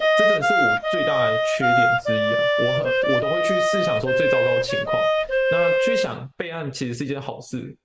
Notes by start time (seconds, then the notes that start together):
0.00 D#5
0.40 F5
0.82 D#5
1.60 F5
2.05 D5
2.84 C5
3.02 D5
3.21 D#5
4.04 C5
4.68 C#5
4.85 D#5
5.28 C5